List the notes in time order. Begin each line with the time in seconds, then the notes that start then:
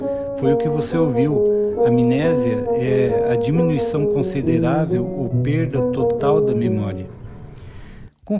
0.00 C#4
0.43 A#3
0.91 B3
1.13 A#3
1.29 G#3
1.76 A#3
2.22 B3
2.66 A#3
2.84 G#3
3.08 A#3
3.55 B3
3.76 A#3
3.96 G#3
4.18 F#3
4.42 E3
4.89 F#3
5.31 B2
5.75 B3
5.98 A#3
6.18 G#3
6.62 F#3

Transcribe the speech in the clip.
foi o que você ouviu Amnésia é a diminuição considerável ou perda total da memória. Com